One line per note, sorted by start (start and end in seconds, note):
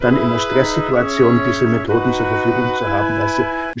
0.00 0.48 E4
0.00 1.87 G#4
0.00 0.93 B4
0.00 1.88 E5
0.50 0.94 D#4
0.94 1.88 C#4
0.94 1.88 C#5
1.87 2.81 D#4
1.87 2.80 F#4
1.87 3.73 B4
1.87 2.81 F#5
2.81 3.73 E4
2.81 3.73 G#5